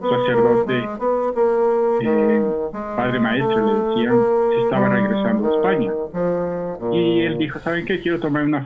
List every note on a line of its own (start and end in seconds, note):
0.00 0.31 B3
0.31 0.65 A#3
0.65 0.98 G#3
0.98 1.32 B3
1.35 2.02 A#3
2.02 2.71 D#3
2.72 3.38 G#3
3.38 4.06 A3
4.08 4.73 A#3
4.73 5.40 G3
5.40 6.09 D#3
6.13 6.78 F3
6.78 7.46 A#2